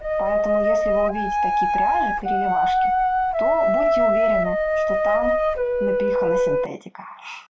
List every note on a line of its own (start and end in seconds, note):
0.00 1.09 D#5
1.09 2.20 G#5
2.22 3.33 F#5
3.33 4.44 E5
4.44 5.56 D#5
5.56 6.66 B4